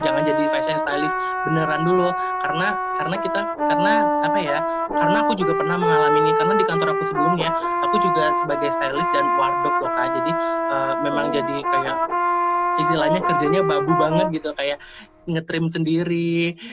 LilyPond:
\new Staff \with { instrumentName = "trombone" } { \time 4/4 \tempo 4 = 134 dis'2 fis'2~ | fis'2. e'4 | d'2 e'4 d'4 | g'4 a'2 g'4 |
f'8 e'8 f'2 e'4 | f'2 e'2~ | e'2 f'8 e'8 f'4~ | f'4 dis'8 f'8 g'4 f'8 dis'8 | }